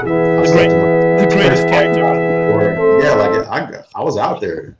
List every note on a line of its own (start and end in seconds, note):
0.00 2.74 E3
0.00 2.76 B3
0.00 2.73 G#4
0.00 3.43 E5
2.74 3.42 A3
2.74 3.43 C4
2.74 3.43 A4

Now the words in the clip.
I the, great, in, like, the greatest character, by the way. Before, yeah, like I, I was out there.